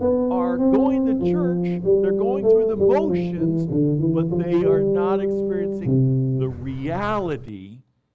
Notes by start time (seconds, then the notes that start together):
0.00 B3
0.58 C4
1.20 F3
1.84 G3
2.42 A3
2.79 G3
3.08 F3
3.37 E3
3.70 D3
3.99 E3
4.30 F3
4.61 G3
5.85 C3